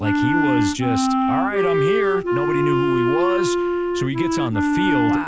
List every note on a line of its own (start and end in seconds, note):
0.00 0.75 D4
0.76 1.51 C4
1.51 2.23 G4
2.23 4.10 F4
4.11 4.48 E4
4.51 5.24 D4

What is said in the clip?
Like he was just, all right, I'm here. Nobody knew who he was. So he gets on the field Wow.